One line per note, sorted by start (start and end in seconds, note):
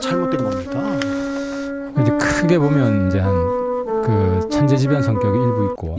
0.00 0.64 C4
0.64 1.91 C#4
1.94 2.58 D4
2.58 3.21 C#4
3.21 3.84 B3
3.84 4.48 A3
4.48 4.80 D4
4.84 5.12 C#4
5.12 5.76 B3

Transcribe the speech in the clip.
잘못된 겁니까? 이제 크게 보면 이제 한그 천재지변 성격이 일부 있고